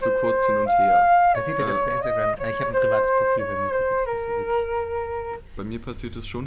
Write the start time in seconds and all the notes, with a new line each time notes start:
0.00 C5
0.66 F5
1.34 C#5
2.01 D#5
2.38 C#5
2.72 C5
3.38 C#5
3.72 C5
4.05 A#4